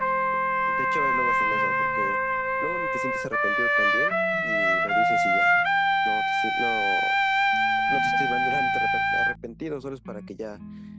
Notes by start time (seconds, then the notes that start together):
0.00 C5
3.31 D5
4.09 E5
4.88 F5
5.65 G5